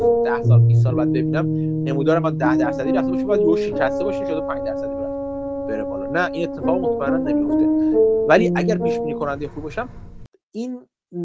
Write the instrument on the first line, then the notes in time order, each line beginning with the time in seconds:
tuba
0.00 A#3
0.43 A#2
0.87 D#3
2.41 D#4
2.62 C#4
2.84 C4
3.27 G#3
3.72 C#4
6.62 C4
6.82 A#3
7.05 C4
7.25 D4
7.48 D#4
7.92 A3
8.36 F3
8.79 A#3